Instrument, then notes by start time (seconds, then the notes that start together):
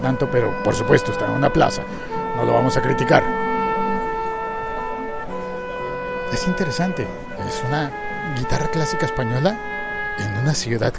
oboe
0.00 B4
2.10 A4
5.28 B4
7.37 A4
7.89 G#4
8.42 A4
9.48 G#4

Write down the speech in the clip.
tanto, pero por supuesto está en una plaza, no lo vamos a criticar. Es interesante, es una guitarra clásica española en una ciudad